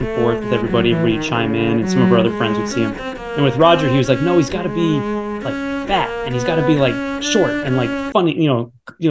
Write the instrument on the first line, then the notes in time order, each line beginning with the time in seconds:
cello
0.01 A3
0.42 G#3
0.69 F#3
0.90 E3
1.10 D#3
1.37 C#3
1.81 F#3
2.26 G#3
2.70 C#4
2.98 C4
3.16 A#3
3.62 C4
4.04 C#4
4.52 G#3
5.41 C#4
5.90 A#3
6.31 B3
6.79 C#4
7.21 D4
7.68 C#4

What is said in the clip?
and forth with everybody. Everybody would chime in, and some of our other friends would see him. And with Roger, he was like, no, he's got to be like fat, and he's got to be like short and like funny, you know, you